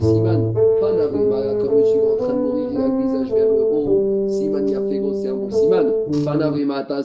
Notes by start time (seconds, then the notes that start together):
0.00 A2
0.54 A3
1.12 G#3
1.68 A3
2.18 B3
2.75 C4
3.29 A3
3.86 G3
5.51 A3
6.06 D3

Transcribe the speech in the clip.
siman. Pas Navrimara, comme monsieur est en train de mourir, il a le visage vers le haut. Simania Fego, c'est un bon siman. Pas Navrimata,